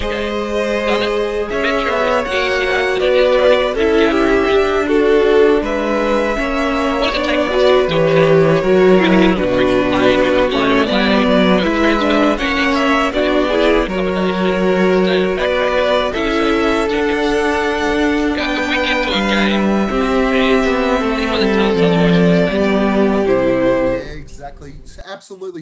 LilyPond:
<<
  \new Staff \with { instrumentName = "violin" } { \time 4/4 \tempo 4 = 80 dis''2 e''4 fis''4 | d''4 e''4. a'4 e''8~ | e''4. d''4 cis''4.~ | cis''8 b'4. cis''8 d''4 e''8~ |
e''8 fis''8 e''8 d''4 cis''4.~ | cis''8 d''4 e''4 fis''4.~ | fis''8 g''4 f''8 e''2~ | e''4 d''2 c''4 | }
  \new Staff \with { instrumentName = "violin" } { \time 4/4 c''2 cis''2 | b'4 a'8 g'4 fis'4 b'8~ | b'8 cis''4. b'4. ais'8~ | ais'8 fis'2 b'4.~ |
b'8 cis''4 fis'8 gis'8 ais'4.~ | ais'8 b'4 a'2~ a'8~ | a'8 b'2 g'4. | a'2 g'2 | }
  \new Staff \with { instrumentName = "viola" } { \time 4/4 gis'2. fis'4~ | fis'4 e'4 d'2~ | d'8 cis'4 d'8 fis'8 g'4 fis'8 | e'8 d'4. cis'8 b4 e'8 |
d'8 cis'4 d'8 e'8 fis'4.~ | fis'4. e'4 d'4.~ | d'2~ d'8 c'4.~ | c'2 b4 e'4 | }
  \new Staff \with { instrumentName = "cello" } { \time 4/4 gis2 cis'8 b8 ais4 | b4 cis'4 d'4. gis8~ | gis8 ais4 b4 e4 fis8~ | fis8 b,4 b8 a8 g8 fis8 gis8~ |
gis8 ais4 b4 fis4.~ | fis8 b4 cis'4 d'4.~ | d'8 b4 g4 c'4 b8 | a8 g8 f4 g4 c4 | }
>>